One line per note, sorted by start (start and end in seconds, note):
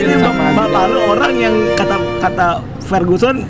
0.00 0.31 F3
0.00 0.60 C4
0.00 0.30 A4
0.00 0.61 F5
0.31 0.61 G3
0.31 0.61 A#4
0.61 1.19 A3
0.61 2.42 F4
0.61 1.20 C5
0.61 1.21 D#5
1.19 2.39 A#3
1.19 2.40 A#4
1.19 2.42 D5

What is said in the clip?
Champions sama Bapak Zidane lu orang yang kata kata Ferguson